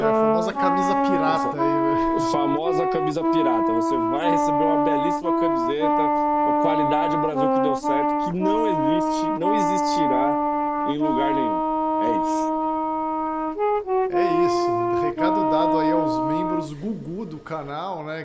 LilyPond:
\new Staff \with { instrumentName = "saxophone" } { \time 4/4 \tempo 4 = 115 a4 cis'2 e'4~ | e'4 fis'4 e'2 | d'2 e'4 d'4~ | d'2 c'4 d'4 |
dis'2 d'2~ | d'4 dis'2.~ | dis'2 gis'8 fis'8 f'4~ | f'4 dis'2. | }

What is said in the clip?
né? Famosa camisa pirata aí, velho. Famosa camisa pirata. Você vai receber uma belíssima camiseta com a qualidade do Brasil que deu certo, que não existe, não existirá em lugar nenhum. É isso. É isso. Recado dado aí aos membros Gugu do canal, né?